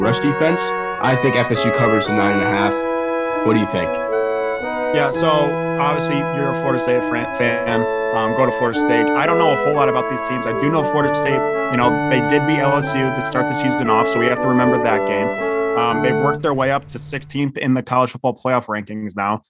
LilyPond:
<<
  \new Staff \with { instrumentName = "trumpet" } { \time 4/4 \tempo 4 = 117 cis''2 dis''4 e''4 | fis''4 gis''2. | fis''2 gis''2~ | gis''2. a''4~ |
a''4 fis''4 e''4 cis''4~ | cis''4 d''4 e''4 fis''4~ | fis''4 g''4 fis''4 e''4 | d''4 e''2 fis''4 | }
  \new Staff \with { instrumentName = "horn" } { \time 4/4 ais'2 b'4 cis''4 | b'2. cis''4~ | cis''4 b'2.~ | b'2 cis''2~ |
cis''4 a'4 b'4 a'4~ | a'1~ | a'2.~ a'8 g'8 | fis'4 b'4 a'2 | }
  \new Staff \with { instrumentName = "trombone" } { \time 4/4 fis'2. gis'4 | fis'4 e'2.~ | e'4 dis'4 e'2~ | e'1~ |
e'4 d'4 b4 e'4~ | e'4 d'4. cis'8 d'4~ | d'4 e'4 d'4 cis'4 | d'2 cis'4 a4 | }
  \new Staff \with { instrumentName = "tuba" } { \time 4/4 fis2 b4 cis'4 | dis'4 e'4. dis'8 cis'8 b8 | a4 b4 e2~ | e4 e'8 dis'8 cis'8 b8 a4~ |
a4 d'4 gis4 a4~ | a8 g8 fis8 d8 a4 d4~ | d4 cis'4 d'4 a4 | b8 a8 g4 a4 d4 | }
>>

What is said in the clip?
rush defense. I think FSU covers the nine and a half. What do you think? Yeah. So obviously you're a Florida State fan. Um, go to Florida State. I don't know a whole lot about these teams. I do know Florida State. You know they did beat LSU to start the season off, so we have to remember that game. Um, they've worked their way up to 16th in the college football playoff rankings now.